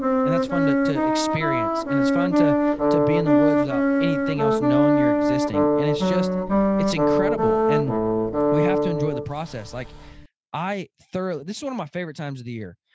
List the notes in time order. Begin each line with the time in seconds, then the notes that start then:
0.00 C4
0.48 C#4
0.94 D#4
1.40 E4
1.84 C#4
2.30 D4
2.77 D3
3.24 D4
3.66 C#4
4.37 A3
4.59 D4
5.51 D3
5.99 F#3
6.49 G3
6.94 D3
7.36 A3
7.86 A2
8.32 D3